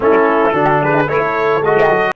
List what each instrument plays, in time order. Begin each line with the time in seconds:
0.00 tuba A3, trombone C#4, horn E4, trumpet A4
0.53 tuba D3, trombone D4, horn F#4
0.83 horn G#4, trumpet B4
1.07 tuba A3, trombone E4, horn A4, trumpet C#5
1.60 tuba G#3, trombone F#4, trumpet D#5
1.89 tuba F#3